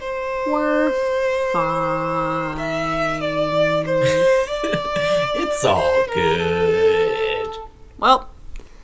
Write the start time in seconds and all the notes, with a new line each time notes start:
0.00 C5
2.57 E5
3.20 D5
3.86 C5
4.47 D5
5.76 C5
6.08 A#4
6.38 A4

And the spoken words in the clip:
we're fine. it's all good. Well,